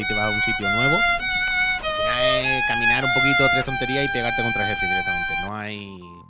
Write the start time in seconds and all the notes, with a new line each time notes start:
0.00 F#5
0.61 F5
1.19 F#5
1.82 D#5
2.43 G#5
3.01 F5
3.66 G5